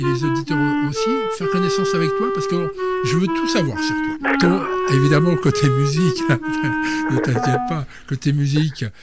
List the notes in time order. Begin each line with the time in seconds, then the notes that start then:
0.00 F4
0.18 E4
0.46 D4
0.92 A4
1.39 G4
2.74 F#4
3.23 E4
3.70 D#4
4.18 C#4
4.62 F#4
5.48 G#4
5.93 F#4
6.15 E4
6.38 D#4
7.31 B3